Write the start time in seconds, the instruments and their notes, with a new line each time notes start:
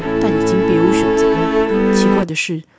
0.00 cello A2, viola C#4, violin E4 A4
1.13 cello A3
1.70 cello G3, viola B3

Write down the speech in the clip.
但已经别无选择了。奇怪的是，